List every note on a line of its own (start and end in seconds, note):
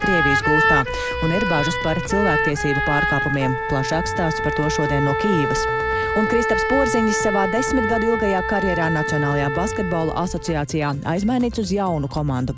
0.00 0.41 G#4
0.41 0.84 A4
0.85 2.09 B4
2.09 2.51 A4
2.55 3.39 G#4
3.40 10.55 A4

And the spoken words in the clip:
Krievijas gūstā un ir bažas par cilvēktiesību pārkāpumiem. Plašāks stāsts par to šodien no Kīivas. Un Kristaps Porziņš savā desmit gadu ilgajā karjerā Nacionālajā basketbola asociācijā aizmainīts uz jaunu komandu